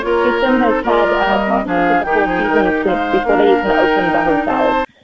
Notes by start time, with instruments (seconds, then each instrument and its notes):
0.00 bassoon A#3, clarinet F4, oboe A#4, flute C#5
0.43 bassoon C4, clarinet D#4, flute C5
0.69 oboe A4
0.83 bassoon A#3, clarinet F4, oboe A#4, flute D5
1.05 bassoon G#3
1.24 bassoon G3, clarinet A#3, flute D#5
1.46 clarinet C4
1.64 bassoon F3, clarinet D4, oboe G#4, flute F5
2.02 bassoon D#3, clarinet D#4, oboe G4, flute G5
2.25 bassoon F3, oboe G#4
2.43 bassoon D#3, oboe A#4
2.64 oboe G4
2.85 bassoon G#3, oboe C5, flute F5
3.23 bassoon A#3, clarinet D4, oboe A#4
3.64 bassoon D#3, clarinet D#4, flute G5
4.05 bassoon D#4
4.26 bassoon D4
4.46 bassoon C4, oboe C5, flute A5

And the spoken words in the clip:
Houston has had a partnership with the Four Seasons since before they even opened the hotel.